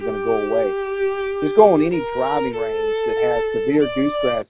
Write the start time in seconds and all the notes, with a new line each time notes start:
0.00 G4
1.91 A#4
2.53 A4
3.80 D5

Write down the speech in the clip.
are going to go away. Just go on any driving range that has severe goosegrass